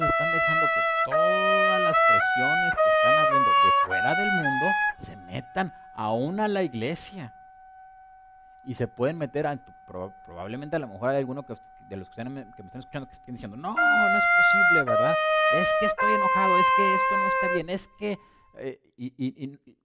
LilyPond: \new Staff \with { instrumentName = "trumpet" } { \time 4/4 \tempo 4 = 109 e''2 dis''4. e''8 | fis''4 dis''4 cis''4 fis''4 | gis''4 fis''2.~ | fis''1~ |
fis''1~ | fis''1~ | fis''4 f''2 dis''4~ | dis''4 c''2. | }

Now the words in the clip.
están dejando que todas las presiones que están habiendo de fuera del mundo se metan aún a la iglesia y se pueden meter a, probablemente a lo mejor hay alguno que, de los que, me están escuchando que estén diciendo, no, no es posible, ¿verdad? Es que estoy enojado, es que esto no está bien, es que... Eh, y,